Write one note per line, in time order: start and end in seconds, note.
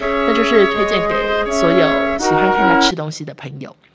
0.00 0.73 C#4
0.00 2.19 G#4
0.00 1.09 C#5
0.00 0.73 E5
0.73 1.46 G#3
0.73 1.47 D#5
1.09 1.45 C5
1.45 2.18 C#4
1.45 2.18 C#5
1.45 2.19 E5
2.18 2.55 D#4
2.18 2.56 F#4
2.18 2.91 A#4
2.18 2.91 F#5
2.57 2.91 C#4
2.57 2.91 E4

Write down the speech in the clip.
那就是推荐给所有喜欢看他吃东西的朋友。